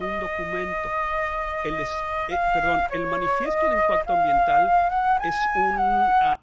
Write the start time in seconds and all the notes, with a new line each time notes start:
0.00 D#5
2.30 F5
2.89 C#5
3.45 D#5
4.05 F5
4.89 F#5
5.19 G#5
5.77 F#5